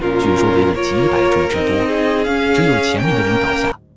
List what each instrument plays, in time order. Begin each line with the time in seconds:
0.00 cello A#2, viola C#4, violin F4 A#4
0.74 cello A#3, viola F4, violin A#4 C#5
1.51 cello C4, viola D#4, violin D#5
1.87 violin G#4
2.24 viola C#4, cello C#4, violin F5
2.97 cello A#3, violin A#4 G5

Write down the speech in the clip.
据说围了几百众之多。只有前面的人倒下。